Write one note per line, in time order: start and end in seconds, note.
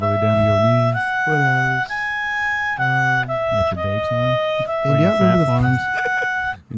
0.00 0.93 E5
0.93 1.87 F#5
1.88 2.78 G#5
2.78 3.25 F#5
3.27 3.74 E5
3.75 4.67 D#5
4.67 5.60 E5
5.61 6.55 F#5